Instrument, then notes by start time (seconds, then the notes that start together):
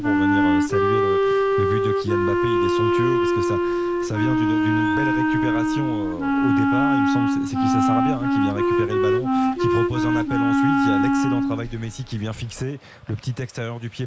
clarinet
0.00 D4
0.69 G4
2.05 F4
4.10 D#4
6.16 C#4
7.50 C4
8.18 C#4
8.54 F4
8.87 F#4
9.20 C4
9.55 F4
9.89 D#4
10.25 C#4